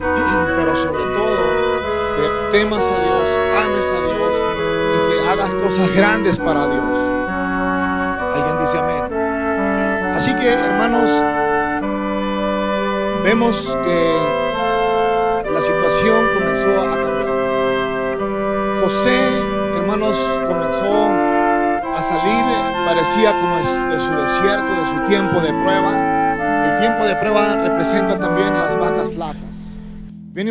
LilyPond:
<<
  \new Staff \with { instrumentName = "flute" } { \time 4/4 \tempo 4 = 66 b'8 cis''8 dis''4 e''4 fis''8 e''8 | dis''4 cis''2 b'4 | cis''4 d''4 e''4 fis''4~ | fis''4 d''2 e''4 |
f''4 d''4 e''2 | d''2 e''4 f''4 | g''4 a''4 g''2 | a''8 g''8 f''4 e''4 d''4 | }
  \new Staff \with { instrumentName = "oboe" } { \time 4/4 fis'4 b'2 cis''4~ | cis''8 b'4. ais'4 fis'4~ | fis'2 a'4. g'8 | a'4 b'2 c''4~ |
c''4 d''4. c''16 b'16 c''4 | b'2 c''8 b'8 a'4 | c''2~ c''8 d''8 c''8 ais'8 | a'2~ a'8 g'8 fis'4 | }
  \new Staff \with { instrumentName = "clarinet" } { \time 4/4 dis'8 e'8 fis'4 gis'4 fis'4~ | fis'8 gis'16 a'16 gis'4 fis'8 e'8 d'4 | cis'4 b4 cis'4 d'4~ | d'2 g'2 |
a'4 g'2.~ | g'2. f'4 | e'4 f'2 e'4~ | e'4 d'4 cis'4 d'8 fis'8 | }
  \new Staff \with { instrumentName = "bassoon" } { \time 4/4 b4. ais8 gis4 ais4 | b4 e4 fis4 b,4 | fis4 b4 a8 g8 fis8 e8 | d4 g2 c'8 b8 |
a4 b4 c'4 c4 | g2 c'4 d'4 | e'4 f'4 c'2 | cis'4 d'4 a4 b8 a8 | }
>>